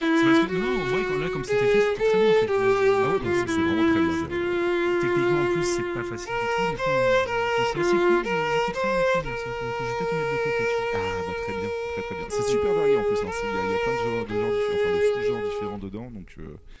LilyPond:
\new Staff \with { instrumentName = "violin" } { \time 4/4 \tempo 4 = 122 e'4 fis'2 gis'4 | a'4 g'4. f'8 e'4~ | e'8. f'2.~ f'16~ | f'8. ais'4 c''4 ais'4 f'16~ |
f'8. ais'4 c''4 ais'4~ ais'16~ | ais'1~ | ais'4 gis'2 ais'4~ | ais'4 gis'2. | }